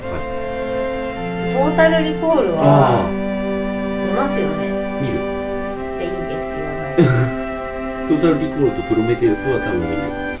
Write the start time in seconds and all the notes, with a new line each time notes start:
0.00 A3 C4 C5 F5
1.15 F3 A4
2.29 G3 B3 G4 D5
5.75 C4 E5
8.63 F5
9.22 B3 D4 G5
9.81 F5
10.09 G5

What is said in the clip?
はい。でトータルリコールあはあ見ますよね。見る。じゃあいいです。言わないで。トータルリコールとプロメテウスは多分見る。